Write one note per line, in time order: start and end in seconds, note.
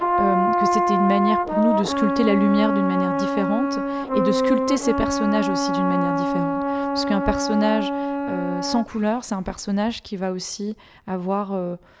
0.00 1.47 F4
1.47 1.84 D#4
1.87 4.07 C#4
4.07 4.79 C4
4.79 8.87 C#4